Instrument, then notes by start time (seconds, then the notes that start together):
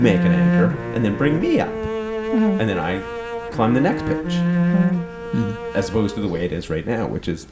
cello
0.00 F3
0.73 A#2
1.41 A3
2.81 A#3
3.54 D#3
4.24 F3
4.93 A#3